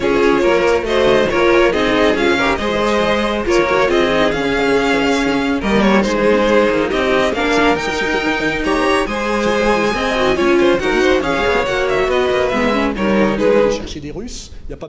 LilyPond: <<
  \new Staff \with { instrumentName = "violin" } { \time 4/4 \tempo 4 = 139 cis''2 dis''4 cis''4 | dis''4 f''4 dis''2 | cis''4 dis''4 f''2~ | f''4 dis''8 cis''8 c''2 |
dis''4 f''4 g''2 | ais''4 gis''2.~ | gis''4 fis''4 f''4 fis''8 e''8 | dis''4 e''4 cis''4 b'4 | }
  \new Staff \with { instrumentName = "violin" } { \time 4/4 gis'4 ais'4 c''4 ais'4 | gis'4. ais'8 c''2 | ais'4 gis'2.~ | gis'4 ais'4 gis'2 |
g'4 ais'2. | cis''4 c''2 dis''4 | cis''8 c''8 ais'8 c''8 cis''2 | b'2 ais'4 gis'4 | }
  \new Staff \with { instrumentName = "viola" } { \time 4/4 f'2 fis'4 f'4 | dis'4 f'8 g'8 gis'2 | f'8 fis'8 f'8 dis'8 cis'2~ | cis'4 ais4 dis'2~ |
dis'4 d'4 dis'2 | g'4 gis'2~ gis'8 fis'8 | f'4 fis'4 gis'4 fis'4~ | fis'4 b8 cis'8 dis'2 | }
  \new Staff \with { instrumentName = "cello" } { \time 4/4 cis'4 ais4 a4 ais4 | c'4 cis'4 gis2 | ais4 c'4 cis'2~ | cis'4 g4 gis4. ais8 |
c'4 ais4 dis'2~ | dis'4 gis2 c'4 | cis'4 dis'4 cis'8 b8 ais4 | b8 ais8 gis4 g4 gis4 | }
>>